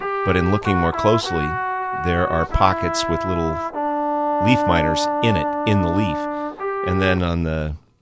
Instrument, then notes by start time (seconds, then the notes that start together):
trombone
0.00 G4
0.64 F#4
0.92 E4
1.24 F#4
2.51 E4
3.73 D4
6.59 G4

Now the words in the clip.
but in looking more closely, there are pockets with little leaf miners in it, in the leaf. And then on the